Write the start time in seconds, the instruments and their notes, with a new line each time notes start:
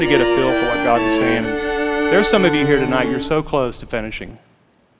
0.00 cello A#3, viola F4, violin D5 A#5
0.44 viola E4, violin G5
0.72 viola D4
0.92 cello A3, viola E4, violin C#5 A5
1.19 violin G5
1.38 viola D4, cello D4, violin A4 F#5
2.37 cello D3
2.84 viola C#4